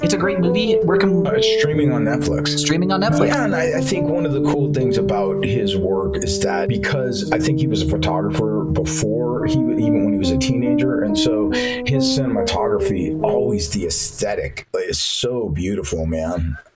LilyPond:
\new Staff \with { instrumentName = "tuba" } { \time 4/4 \tempo 4 = 141 d'8 cis'8 b8 a8 g4 a4 | d2.~ d16 d'8.~ | d'16 b8 c'8 d'4 d4 g8.~ | g1~ |
g4 dis2.~ | dis2 dis'4 d'4 | c'4 d'4 dis'4 b4 | c'4 ais8 gis8 g8 dis8 gis4 | }